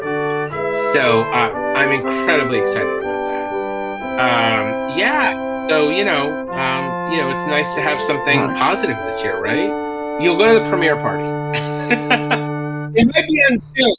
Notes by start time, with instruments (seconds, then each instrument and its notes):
0.00 tuba D3, trombone F#4, horn A4, trumpet D5
0.50 tuba G#3, trombone E4, horn B4, trumpet E5
1.02 tuba A3, horn A4, trumpet C5
1.51 tuba B3, trombone D4, horn G4, trumpet D5
2.01 tuba C4, trombone C4, trumpet E5
2.50 tuba G3, trombone B3, trumpet D5
2.76 tuba A3, trombone C4
3.01 tuba B3, trombone D4, trumpet G5
3.49 tuba G3, horn B4
3.99 tuba C4, trombone E4, horn C5
6.47 tuba F3, trombone F4, trumpet A5
7.73 tuba G3
7.97 tuba A3
8.22 tuba A#3
8.45 tuba C4, trumpet G5
8.69 trombone E4, horn A#4
8.95 tuba C#4, horn A4
9.45 tuba D4, trombone D4, trumpet F#5
10.45 tuba D3